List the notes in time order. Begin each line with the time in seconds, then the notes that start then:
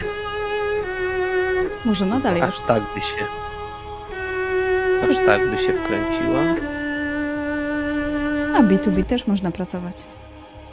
0.01 G#4
0.83 F#4
1.66 G#4
4.11 F#4
5.74 E4
6.58 D4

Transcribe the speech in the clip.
Może nadal Aż jest. tak by się. Aż tak by się wkręciła. Na B2B też można pracować.